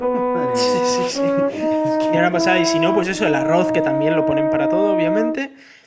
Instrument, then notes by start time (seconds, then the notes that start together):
horn
0.00 B3
1.13 C#4
1.53 D#4
2.29 E4
3.09 D#4